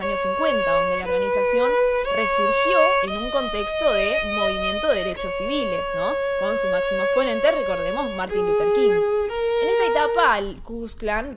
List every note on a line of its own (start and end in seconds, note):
0.00 1.03 C#5
1.04 2.05 B4
2.05 3.07 C#5
3.07 5.13 D#5
5.16 8.26 C#5
8.29 9.29 G#4
9.29 10.32 A#4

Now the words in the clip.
años 50, donde la organización resurgió en un contexto de movimiento de derechos civiles, ¿no? Con su máximo exponente, recordemos, Martin Luther King. En esta etapa, el Ku Klux Klan